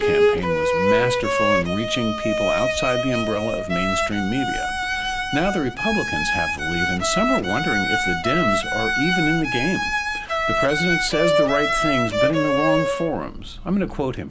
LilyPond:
\new Staff \with { instrumentName = "violin" } { \time 4/4 \tempo 4 = 146 gis'4 b'2 cis''4 | dis''1~ | dis''4 e''4 fis''2~ | fis''2 gis''2 |
fis''4 e''4 fis''2 | e''4 fis''2 gis''4~ | gis''4 e''4 fis''4 d''4 | e''4. d''8 cis''2 | }